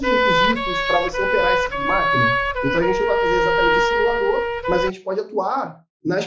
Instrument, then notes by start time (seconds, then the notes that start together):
oboe
0.02 B4
0.55 C#5
1.13 B4
1.71 C#5
2.54 B4
2.80 A#4
4.63 B4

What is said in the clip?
os requisitos para você operar esse tipo de máquina? Então a gente não vai fazer exatamente o simulador, mas a gente pode atuar nas